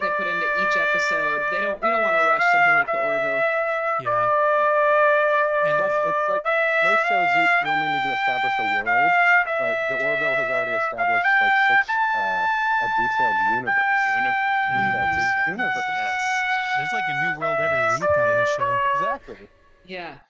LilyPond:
\new Staff \with { instrumentName = "trumpet" } { \time 4/4 \tempo 4 = 100 d''2. e''4 | f''8. e''2 d''4~ d''16~ | d''2~ d''8. e''4 f''16~ | f''8. g''2 f''4 e''16~ |
e''2~ e''16 f''8 g''4 a''16~ | a''2~ a''8. g''4~ g''16~ | g''2 fis''2~ | fis''4 e''4 d''4 cis''4 | }